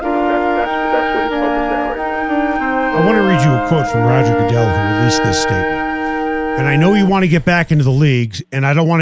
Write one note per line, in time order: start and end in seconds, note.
0.00 0.63 D4
0.00 0.65 F4
0.00 2.60 A#4
0.00 0.64 F5
0.63 1.28 D#4
0.63 1.30 D#4
0.63 1.29 G5
1.28 1.96 A#3
1.28 1.93 D4
1.28 1.95 G#5
1.93 2.26 D#4
1.93 3.89 D#4
1.93 3.23 G5
2.27 2.58 D4
2.58 2.90 C4
2.58 3.87 C5
2.90 3.23 A#3
3.23 3.88 G#3
3.23 4.52 F5
3.87 4.54 A#3
3.87 4.53 D4
3.87 7.10 A#4
4.53 7.12 D#3
4.53 7.11 D#4
4.53 7.13 G5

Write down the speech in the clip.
You know that's that's that's where his focus is at right now. I want to read you a quote from Roger Goodell, who released this statement. And I know you want to get back into the leagues, and I don't want